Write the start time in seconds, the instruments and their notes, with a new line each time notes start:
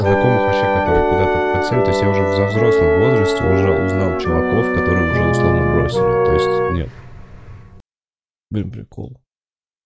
0.00 tuba G3, trombone D4, horn B4, trumpet G5
0.84 tuba A3, horn F#4, trumpet F#5
1.69 tuba G3, horn B4, trumpet E5
2.54 tuba A3, trombone C#4, horn A4
3.41 tuba A#3, horn G4
3.82 horn F#4
4.24 trombone F#3, tuba B3, trumpet D5
5.09 tuba B2, trombone G#3, horn F4
5.89 tuba F#3, trombone A#3, horn F#4
5.96 trumpet C#5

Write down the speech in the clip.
знакомых вообще, которые куда-то подсели. То есть я уже в взрослом возрасте уже узнал чуваков, которые уже условно бросили. То есть нет. Блин, прикол.